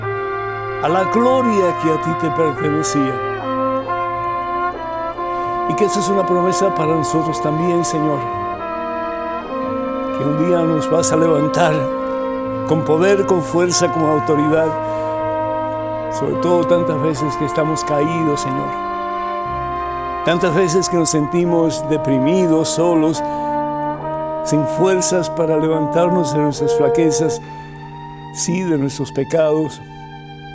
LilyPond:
\new Staff \with { instrumentName = "trombone" } { \time 4/4 \tempo 4 = 70 g'4 f'2 g'4 | c'8 f'4 e'8 f'2~ | f'2 e'4 c'4~ | c'1 |
f'4 dis'2 c'4 | f'1~ | f'4 dis'2 d'4 | dis'2 d'4 ais4 | }